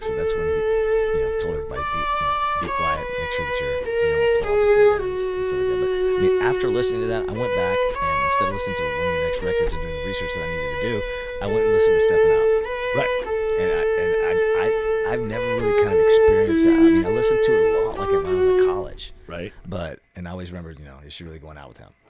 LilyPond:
\new Staff \with { instrumentName = "viola" } { \time 4/4 \tempo 4 = 102 a'2. d''4~ | d''8 cis''8 b'4. ais'4 gis'8~ | gis'8 fis'2.~ fis'8~ | fis'8 b'4 cis''4 b'4. |
ais'8 b'2. a'8~ | a'4. b'4 a'4.~ | a'2 b'8 gis'8 a'4 | e'4 a'4. g'8 fis'4 | }